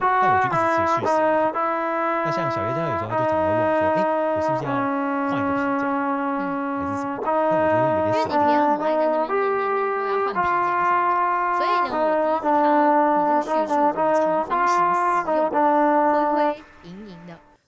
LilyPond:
\new Staff \with { instrumentName = "trombone" } { \time 4/4 \tempo 4 = 116 fis'4 e'4 dis'4 e'4~ | e'2 dis'2~ | dis'4 cis'2.~ | cis'2 dis'2 |
d'4 dis'4 g'2 | f'2. dis'4 | d'2 dis'8 d'8 dis'4 | f'4. dis'8 d'2 | }